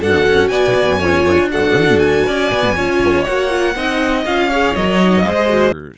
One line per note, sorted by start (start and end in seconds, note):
0.00 0.26 D4
0.00 1.02 F#4
0.00 0.50 A4
0.00 0.48 F#5
0.27 0.50 C#4
0.48 1.00 B3
0.48 0.98 D5
0.48 1.48 G#5
0.98 1.26 C#4
0.98 1.50 F4
0.98 1.48 C#5
1.27 2.27 D4
1.50 2.75 F#4
1.50 2.27 A4
1.50 1.99 F#5
1.99 3.24 G#5
2.27 2.51 C#4
2.27 2.75 D5
2.51 2.76 B3
2.75 3.26 C#4
2.75 3.25 F4
2.75 3.75 C#5
3.24 3.75 A#3
3.24 3.49 F#4
3.24 4.24 F#5
3.49 3.74 F4
3.75 4.25 C4
3.75 4.25 D#4
3.75 4.48 D#5
4.26 4.75 C#4
4.26 4.51 F4
4.26 4.75 F5
4.48 4.76 G#4
4.48 5.23 C#5
4.75 5.25 F#3
4.75 5.02 A#4
4.75 5.72 D#5
5.02 5.25 D#4
5.25 5.72 G#3
5.25 5.48 G#4
5.25 5.72 C5
5.48 5.72 F#4